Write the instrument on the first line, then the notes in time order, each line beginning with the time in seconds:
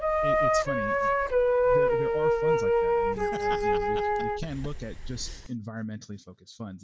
flute
0.00 D#5
0.65 C#5
1.30 B4
1.89 A#4
3.16 G#4